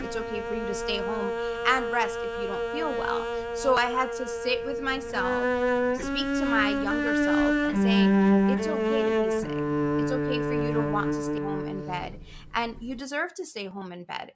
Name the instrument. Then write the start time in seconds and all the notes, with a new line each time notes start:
cello
0.00 A#3
5.13 B3
6.02 C#4
6.87 D4
7.72 G3
8.58 A3
9.42 D3